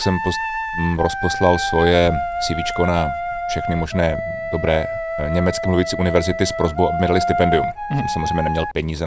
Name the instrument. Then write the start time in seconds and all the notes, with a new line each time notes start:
flute
0.00 A5
0.97 G5
1.92 F5
3.89 E5
6.75 F5
7.75 G#5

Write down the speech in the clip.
jsem post, rozposlal svoje CV na všechny možné dobré eh, německy mluvící univerzity s prozbou, aby mi dali stipendium. Mm. Jsem samozřejmě neměl peníze